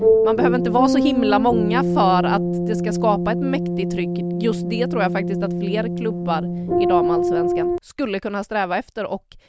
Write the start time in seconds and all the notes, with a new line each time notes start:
0.00 A3
0.39 F3
0.75 C4
1.50 F3
6.70 F4